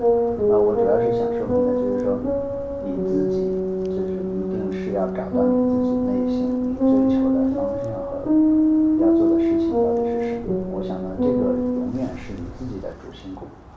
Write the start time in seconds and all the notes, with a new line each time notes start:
0.00 A#3
0.37 G#3
0.74 A#3
1.48 B3
2.23 C#4
2.95 F#3
5.31 B3
6.78 C4
7.51 C#4
8.25 D#4
8.98 E4
9.71 A#3
10.46 F#3
11.17 B3